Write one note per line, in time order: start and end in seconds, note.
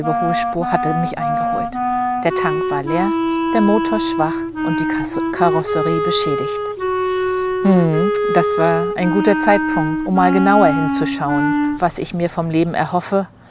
0.00 0.56 A#3
0.57 1.13 B3
1.16 1.70 A#3
1.70 2.26 B3
2.26 2.82 F#4
2.83 4.52 E4
4.52 5.08 D#4
5.09 5.33 E4
5.33 5.62 F#4
5.63 6.75 G#4
6.76 7.89 F#4
7.89 8.97 G#4
8.97 10.09 D#4
10.10 11.22 C#4
11.23 11.79 D4